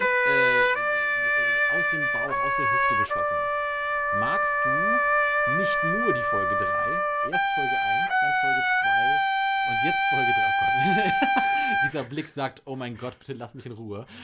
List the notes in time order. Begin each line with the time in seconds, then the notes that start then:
0.00 B4
0.75 D5
2.29 C#5
3.09 D5
7.31 G5
8.09 F#5
8.83 G5